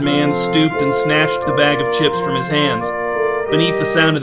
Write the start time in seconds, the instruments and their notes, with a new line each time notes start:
0.00 tuba F3, trombone C4, horn A4, trumpet F5
0.69 tuba A3, trombone F4, horn C5
1.41 tuba A#3, trumpet D5
1.74 horn A#4
2.11 tuba F3, trumpet C5
2.46 horn A4
2.78 tuba A#3, horn A#4, trumpet D5
3.14 tuba A3
3.45 tuba G3, trombone G4, trumpet D#5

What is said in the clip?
man, stooped, and snatched the bag of chips from his hands. Beneath the sound of